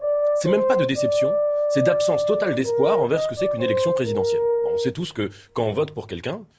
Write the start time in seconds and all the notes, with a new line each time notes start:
0.00 D5
0.44 C5
0.94 D5
2.64 A#4
3.09 D#5
3.36 D5
3.59 C5
4.04 A#4